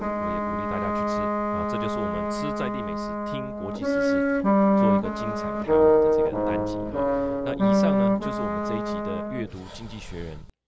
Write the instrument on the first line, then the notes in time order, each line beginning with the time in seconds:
bassoon
0.00 G#3
3.80 C#4
4.43 G3
5.02 G#3
5.66 D#3
6.31 G#2
6.92 C#3
7.58 G3
8.19 G#3